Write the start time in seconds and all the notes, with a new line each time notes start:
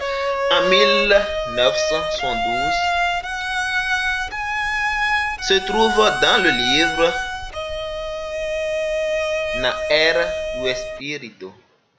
0.00 C#5
1.10 D#5
2.19 F5
3.22 F#5
4.31 G#5
5.38 F#5
7.52 D#5